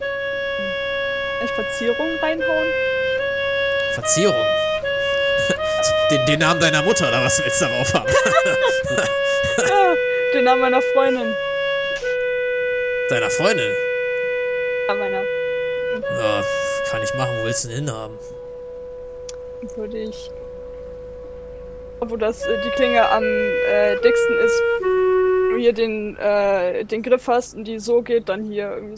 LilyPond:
\new Staff \with { instrumentName = "clarinet" } { \time 4/4 \tempo 4 = 75 cis''2. c''4 | cis''4 dis''4 cis''4 dis''4 | cis''2 c''4 cis''4 | b'2 cis''4 b'4~ |
b'1 | cis''2 b'2~ | b'1 | cis''4 b'4 ais'4 fis'4 | }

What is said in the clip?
Kann ich Verzierungen reinhauen? Verzierung. Den, den Namen deiner Mutter, oder was willst du darauf haben? Ah, den Namen meiner Freundin. Deiner Freundin? Ja, meiner. Ja, kann ich machen, wo willst du denn hinhaben? Würde ich. Wo das äh, die Klinge am äh, dicksten ist, wenn du hier den, äh, den Griff hast und die so geht, dann hier irgendwie